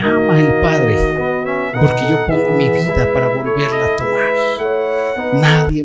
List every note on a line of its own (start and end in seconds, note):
0.00 1.16 D#3
0.00 1.14 A#3
0.00 1.73 F#4
0.00 1.45 D#5
1.16 1.44 B3
1.16 1.73 B3
1.44 1.73 C#4
1.44 1.73 E5
1.73 2.30 B2
1.73 2.30 D#4
1.73 2.01 B4
1.73 2.29 F#5
2.01 2.29 A4
2.29 2.86 E3
2.29 2.87 B3
2.29 2.84 G#4
2.29 3.44 E5
2.84 3.43 G#3
2.84 5.16 E4
2.84 3.41 B4
3.43 4.00 A3
3.43 4.01 A4
3.43 3.71 C#5
3.71 3.99 D#5
3.99 4.57 G#3
3.99 4.59 B4
3.99 4.56 E5
4.57 5.15 A3
4.57 5.17 C#5
4.57 5.69 F#5
5.15 5.69 B3
5.15 5.69 D#4
5.15 5.45 B4
5.45 5.69 A4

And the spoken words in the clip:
ama el Padre, porque yo pongo mi vida para volverla a tomar. Nadie